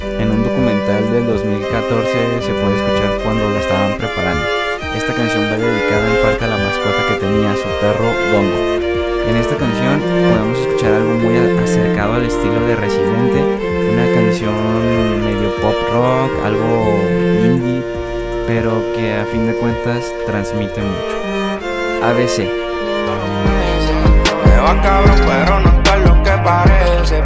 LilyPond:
<<
  \new Staff \with { instrumentName = "violin" } { \time 4/4 \tempo 4 = 75 d''2 dis''4 d''4 | dis''4 f''4 g''4 f''4 | g''8 f''8 dis''4 f''8 dis''8 d''4 | dis''8 d''8 c''2 ais'4~ |
ais'4 c''4 dis''4 d''4 | c''2 d''2~ | d''2 dis''4 f''8 dis''8 | d''4 dis''4 c''4 f''4 | }
  \new Staff \with { instrumentName = "violin" } { \time 4/4 b'2 c''4 b'4 | c''4 d''4 dis''4 b'8 c''8 | d''4 c''2 ais'4~ | ais'2 a'4 f'4 |
g'4 a'4 c''4 ais'4~ | ais'4 a'4 ais'2~ | ais'2. c''4 | ais'2. gis'4 | }
  \new Staff \with { instrumentName = "viola" } { \time 4/4 g'1~ | g'4 gis'4 ais'4 gis'4 | g'2 f'2 | dis'8 f'8 g'4 f'8 dis'8 d'4 |
ais4 f'2. | g'4 f'2.~ | f'2 g'4 f'4~ | f'4 dis'2 c'4 | }
  \new Staff \with { instrumentName = "cello" } { \time 4/4 g2 c'4 g4 | c'4 f'4 dis'4 d'8 c'8 | b4 c'8 ais8 a4 ais8 a8 | g8 f8 dis4 f4 ais,4 |
g4 f4 a4 ais4 | dis4 f4 ais,2~ | ais,4 ais4 a8 g8 a4 | ais8 gis8 g8 dis8 gis8 g8 gis8 f8 | }
>>